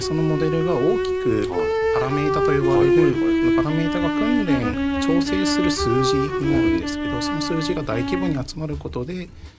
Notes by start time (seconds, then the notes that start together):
0.00 F#4
1.53 A4
2.09 G4
2.60 F4
3.13 E4
3.67 D4
4.46 C#4
4.61 B3
4.72 C#4
5.25 D4
5.76 G4
6.29 F#4
6.43 E4
6.81 D4
7.89 C#4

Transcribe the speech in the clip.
そのモデルが大きくパラメータと呼ばれるパラメータが訓練調整する数字になるんですけど、その数字が大規模に集まることで